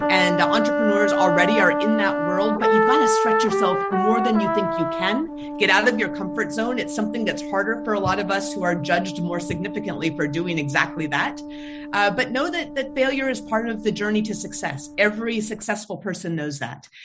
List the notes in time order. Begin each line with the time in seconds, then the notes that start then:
0.00 D4
2.60 A4
3.49 G4
3.91 F#4
4.34 E4
5.21 D4